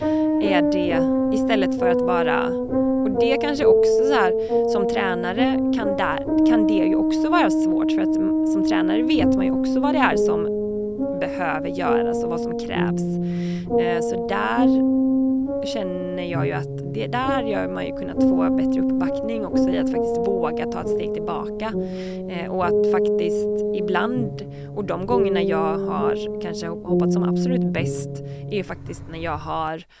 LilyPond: \new Staff \with { instrumentName = "tuba" } { \time 4/4 \tempo 4 = 67 dis'8 d'8 c'4 b4 c'8 ais8 | a4 ais4 c'8 cis'8 dis'4~ | dis'2~ dis'16 c'4 gis8.~ | gis16 cis'4 ais4 f4 ais8.~ |
ais16 c'4 cis'4 cis4 cis'8.~ | cis'16 c'4 cis'8 c'8 ais4 gis8.~ | gis16 fis4 gis4.~ gis16 cis4 | g4 gis4 f4 cis4 | }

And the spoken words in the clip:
är det istället för att bara och det kanske också så här som tränare kan, där, kan det ju också vara svårt för att som tränare vet man ju också vad det är som behöver göras och vad som krävs. Eh, så där känner jag ju att det, där har man ju kunnat få bättre uppbackning också i att faktiskt våga ta ett steg tillbaka. Eh, och att faktiskt ibland, och de gångerna jag har kanske hoppat som absolut bäst, är ju faktiskt när jag har